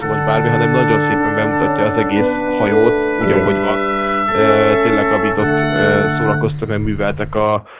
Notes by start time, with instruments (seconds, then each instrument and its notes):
0.00 tuba D3, saxophone D4, trumpet A4, oboe F#5
1.10 tuba D4
1.59 tuba C#4
2.15 tuba B3, trumpet B4
2.68 tuba A3
3.20 tuba G3, oboe E5
4.27 tuba A3, saxophone C#4, trumpet A4
5.37 tuba D3, saxophone A3, oboe F#5